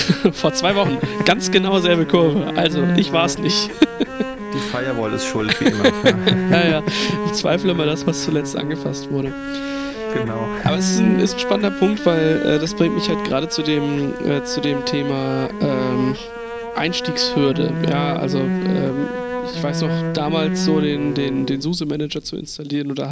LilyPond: \new Staff \with { instrumentName = "cello" } { \time 4/4 \tempo 4 = 89 cis'8 c'8 ais8 gis8 fis8 gis8 cis8 dis8 | f8 cis8 gis8 ais8 c'8 gis8 cis'8 c'8 | ais8 gis8 fis4 gis4 cis4~ | cis4.~ cis16 cis'4 a8 gis8 fis16~ |
fis8. b8 cis'8 d'4 gis4 ais16~ | ais8. b4.~ b16 ais8 gis4 | ais4 b4 e4 fis4 | b4 e4 fis4 b,4 | }